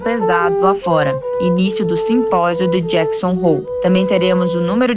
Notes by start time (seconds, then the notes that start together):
0.00 B4
0.19 A4
0.39 G4
0.82 C5
1.21 B4
1.63 A4
2.46 B4
2.82 A4
3.24 F#4
3.63 B4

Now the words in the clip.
pesados lá fora. Início do simpósio de Jackson Hole. Também teremos o número